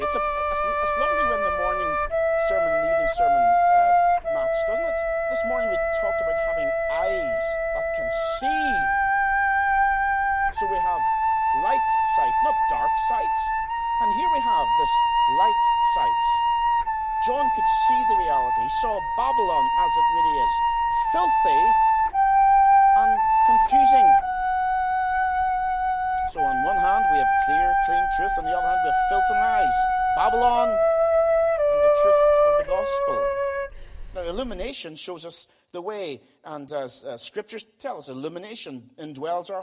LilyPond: \new Staff \with { instrumentName = "flute" } { \time 4/4 \tempo 4 = 57 d''2 e''4 f''4 | e''1 | g''2 a''2~ | a''4 ais''2. |
a''2 ais''2 | a''4 g''4 a''8 g''8 fis''4~ | fis''4 g''2 fis''4~ | fis''4 e''4 d''4 cis''4 | }